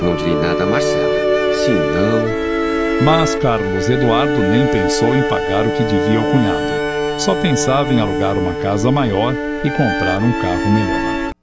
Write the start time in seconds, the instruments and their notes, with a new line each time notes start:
0.00 cello D3, viola F#4, violin A4 D5
1.17 cello D4
2.25 cello C#4, viola E4, violin E5
3.41 cello D4, viola D4, violin F#5
5.66 cello D3
9.08 cello D4
9.64 violin G5
10.19 cello C#4, viola E4, violin A5